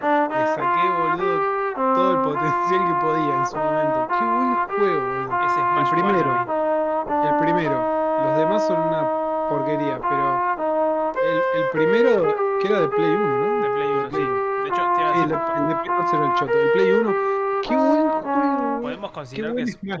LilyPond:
\new Staff \with { instrumentName = "trombone" } { \time 4/4 \tempo 4 = 102 d'8 dis'8 f'4 g'4 c'4 | f'2 dis'4 f'4 | g'4 f'2 dis'4 | d'4 dis'2.~ |
dis'4 f'4 dis'4 c''4 | ais'8. gis'16 g'4 gis'2 | g'4 f'4 e'4 f'4 | ais'4 g'4 dis'4 cis'4 | }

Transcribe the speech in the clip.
le saqué, boludo, todo el potencial que podía en su momento. Qué buen juego, boludo. Ese Smash primero. Wannabe. El primero. Los demás son una porquería, pero el, el primero, que era de Play 1, ¿no? De Play 1, sí. 2. De hecho, te iba a Sí, el, decir, de, el de Play 2 era el choto. El Play 1, qué buen juego, boludo. podemos Qué considerar que es Smash.